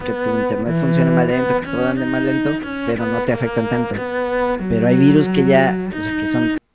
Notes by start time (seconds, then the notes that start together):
0.00 B3
0.66 E3
1.29 B3
1.65 C#4
1.96 D#4
2.63 C#4
2.98 B3
3.28 A#3
3.97 B3
4.59 F#3
5.92 D#4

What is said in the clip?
que tu internet funcione más lento, que todo ande más lento, pero no te afectan tanto. Pero hay virus que ya, o sea, que son